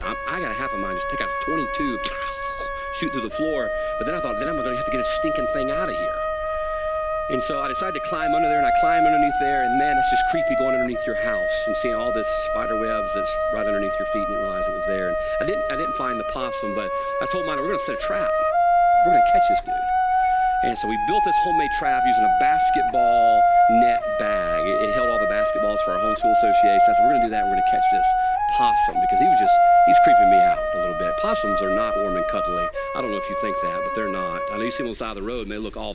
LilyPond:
\new Staff \with { instrumentName = "flute" } { \time 4/4 \tempo 4 = 55 cis''2. dis''4~ | dis''2.~ dis''8 f''8~ | f''8 fis''4 e''8 dis''2~ | dis''2. cis''4~ |
cis''8 dis''8 f''4 fis''4 gis''4 | fis''4 f''4 dis''2 | f''4 fis''4 gis''8 fis''8 f''4 | dis''2 cis''2 | }